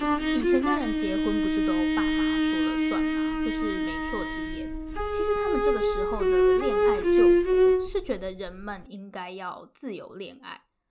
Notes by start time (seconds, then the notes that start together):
0.00 D4
0.20 D#4
0.42 F4
0.62 D4
0.80 D#4
4.95 G#4
6.20 F#4
6.60 G#4
7.03 F4
7.45 F#4